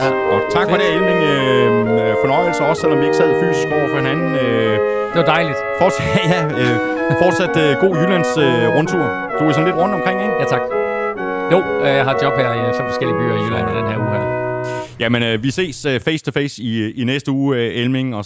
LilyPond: <<
  \new Staff \with { instrumentName = "trumpet" } { \time 4/4 \tempo 4 = 129 c''4. cis''8 dis''4 c''4 | f''2 dis''2~ | dis''2. e''4~ | e''2 fis''4 gis''4 |
fis''4 dis''4 gis''4 fis''4 | e''4 dis''2 e''4 | fis''2 e''4 dis''4 | cis''2 b'2 | }
  \new Staff \with { instrumentName = "horn" } { \time 4/4 g'4 gis'4 ais'4 gis'4 | c''4 ais'8 gis'8 g'2 | ais'4 c''2 cis''4~ | cis''2 b'2 |
cis''4 b'2 ais'8. b'16 | cis''4 b'2. | ais'4 b'4 cis''4 b'4~ | b'4 ais'4 fis'2 | }
  \new Staff \with { instrumentName = "trombone" } { \time 4/4 dis'1~ | dis'4 d'4 ais2 | g'2 gis'2~ | gis'4 a'4 fis'4 e'4 |
cis'4 fis'4 e'8 dis'8 cis'4 | fis'2. gis'4 | cis'2 fis'2 | gis'4 fis'8 e'8 dis'2 | }
  \new Staff \with { instrumentName = "tuba" } { \time 4/4 c'8 ais8 gis4 g4 gis4 | a4 ais4 dis2 | dis'4 c'4 gis4 cis'4~ | cis'2 dis'4 e'4 |
ais4 b4 e4 fis4 | ais4 b4 ais4 gis4 | fis4 gis4 ais4 b4 | e4 fis4 b,2 | }
>>